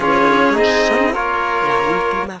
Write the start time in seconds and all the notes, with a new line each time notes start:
0.00 C#4 F4 G#4 C#5
0.53 C4 D#4 D#5
1.12 A#3 F4 A#4 C#5